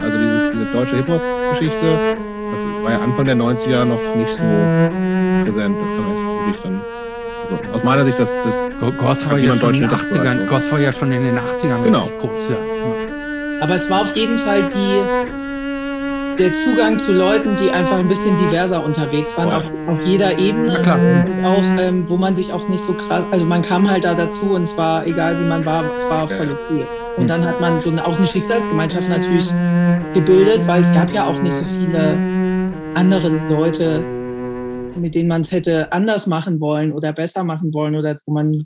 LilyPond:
\new Staff \with { instrumentName = "cello" } { \time 4/4 \tempo 4 = 55 d'8 cis'8 b8 a8 gis4 a4 | e8 fis8 gis4 ais4 b4 | cis'4 d'4 b4 a4 | d'4 cis'8 b8 cis'4 dis'8 cis'8 |
c'8 gis8 ais4 dis4 f8 fis8 | gis2. cis'8 b8 | ais4 b8 ais8 gis8 fis8 f8 dis8 | f8 cis8 fis4 dis4 b,4 | }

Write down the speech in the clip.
Also dieses, diese deutsche Hip-Hop-Geschichte, das war ja Anfang der 90er noch nicht so präsent. Das kam erst wirklich dann also aus meiner Sicht, das, das Goth war, ja schon in den 80ern, so. Goth war ja schon in den 80ern genau. richtig groß, ja. Aber es war auf jeden Fall die, der Zugang zu Leuten, die einfach ein bisschen diverser unterwegs waren, auf, auf, jeder Ebene so, hm. und auch, ähm, wo man sich auch nicht so krass, also man kam halt da dazu und es war egal, wie man war, es war voll okay. Und hm. dann hat man so eine, auch eine Schicksalsgemeinschaft natürlich gebildet, weil es gab ja auch nicht so viele andere Leute, mit denen man es hätte anders machen wollen oder besser machen wollen oder wo man